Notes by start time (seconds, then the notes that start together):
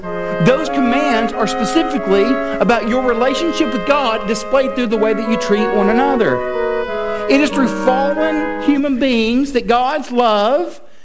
0.00 F3 G#4 C5 D#5
0.63 C#4 C#5 F5
1.31 C4 D#5 F#5
1.93 C#4 C#5 E5
2.61 G#3 C5 D#5
4.89 C#4 C#5 E5
5.23 B3
5.53 A#3 F#4 F#5
6.19 B3 B4 D#5
6.52 A#3
6.85 G#3 G#4 E5
7.18 D#5
7.47 G3 D#4 A#4 C#5
8.15 G#3 G#4 B4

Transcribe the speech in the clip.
those commands are specifically about your relationship with God displayed through the way that you treat one another. It is through fallen human beings that God's love